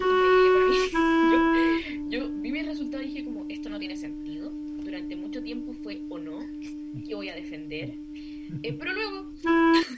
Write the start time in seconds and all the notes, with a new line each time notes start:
0.00 F#4
0.92 E4
1.80 D4
9.43 E4